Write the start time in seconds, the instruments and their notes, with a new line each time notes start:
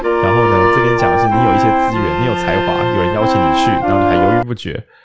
0.00 bassoon A#3, clarinet F4, oboe D5, flute A#5
0.97 flute G5
1.27 bassoon C4, clarinet E4, oboe C5
1.91 bassoon F3, clarinet F4, flute A5
3.17 bassoon C4, clarinet E4, flute G5
3.81 bassoon D4, clarinet F4, flute F5
4.13 oboe B4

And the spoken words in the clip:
然后呢，这边讲的是你有一些资源，你有才华，有人邀请你去，然后你还犹豫不决。